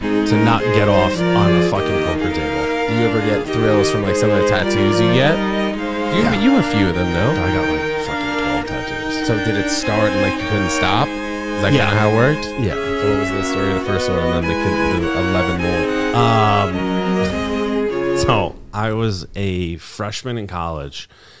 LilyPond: <<
  \new Staff \with { instrumentName = "violin" } { \time 4/4 \tempo 4 = 104 gis'8 ais'8 c''4 d''4 dis''8. f''16~ | f''2 dis''4 c''4 | d''4 dis''4 f''2 | g''2 f''4 g''4~ |
g''4 gis''4 g''4 gis''4~ | gis''2 e''2 | dis''4 gis''4 fis''4 gis''8 fis''8 | e''4 dis''2 cis''4 | }
  \new Staff \with { instrumentName = "violin" } { \time 4/4 dis'4 gis'8 c''8 ais'8 gis'8 g'8. gis'16 | ais'4. gis'8 g'4 gis'4 | ais'2 c''4 ais'4~ | ais'1~ |
ais'4 c''4 cis''4 c''4~ | c''2 gis'4 fis'4~ | fis'4 b'4 cis''4 gis'4~ | gis'4 ais'4 gis'2 | }
  \new Staff \with { instrumentName = "viola" } { \time 4/4 c'8 cis'8 dis'4 f'4 ais8 dis'8~ | dis'4 d'4 dis'2 | f'4 dis'2 d'4 | dis'2 d'4 dis'4~ |
dis'1~ | dis'2 cis'2 | b4 e'2 dis'4 | cis'4. c'16 ais16 c'4 f'4 | }
  \new Staff \with { instrumentName = "cello" } { \time 4/4 gis,4 gis8 g8 f4 dis4 | ais4 ais,4 dis4 gis4 | g8 f8 g4 gis4 ais4 | dis2 ais4 dis'4 |
d'4 c'4 ais4 gis4~ | gis2 cis'4 ais4 | b4 gis4 ais4 c'4 | cis'4 fis4 gis4 cis4 | }
>>